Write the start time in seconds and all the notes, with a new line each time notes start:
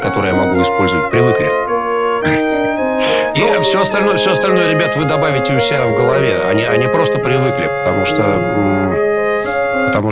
0.00 A#3 C#4 A#4 F#5
0.28 C4 D#4
0.55 C#4 F4 F5
1.10 A3 F#4 C5 D#5
1.40 F4
1.67 A#3 A#4 C#5
2.22 D#4 G5
2.51 D4
2.76 C4 C5 G#5
3.06 A#3
3.34 G#3 C#5 A#5
3.61 G3
3.89 G#3 C5 G#5
4.45 G#4 D#5
5.00 C#4 C#5 F5
5.29 C4
5.54 A#3 A#4
5.87 G#3
6.12 F#3 D#5
6.67 G#3 G#4 C5
7.21 C#3 C#5 F5
8.06 D#3
8.35 F3
8.63 F#3
8.90 G#3 D#5
9.15 C5
9.43 C#4 C#5 F5
9.72 C4